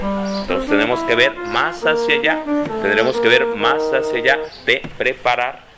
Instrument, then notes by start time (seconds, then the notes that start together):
bassoon
0.00 G3
0.47 C4
0.66 D4
0.89 E4
1.35 F4
1.80 A#3
2.24 D#4
2.45 D4
2.67 A3
3.12 A#3
3.58 D#3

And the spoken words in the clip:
Entonces tenemos que ver más hacia allá, tendremos que ver más hacia allá de preparar,